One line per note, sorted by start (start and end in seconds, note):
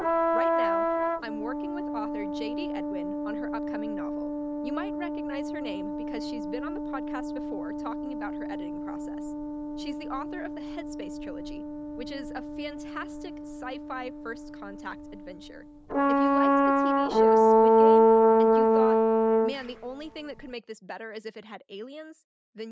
0.00 1.19 E4
1.19 15.89 D4
15.90 17.10 C#4
17.13 19.53 A3